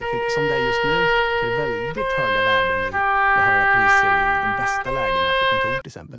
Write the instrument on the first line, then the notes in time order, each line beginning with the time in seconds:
oboe
0.00 A#4
1.96 C5
2.92 G4
4.84 C5